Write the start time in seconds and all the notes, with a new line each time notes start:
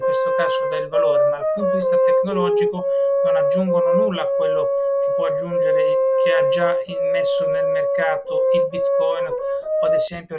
0.00 C5
0.92 D5
1.38 D#5
1.59 C#5
1.81 C5
2.28 G#4
2.74 C#5
3.66 C5
4.12 C#5
5.49 C5
6.87 C#5
8.25 C5
8.70 C#5
9.15 C5
9.28 B4
9.38 C#5
9.62 D#5